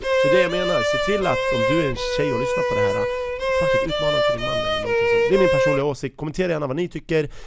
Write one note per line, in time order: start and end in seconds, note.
0.02 0.49 C5
0.49 1.21 D5
1.21 1.93 C5
1.95 3.38 B4
3.38 3.87 C5
3.88 4.37 D5
4.37 4.84 D#5
4.84 5.31 A#4
5.31 5.80 C5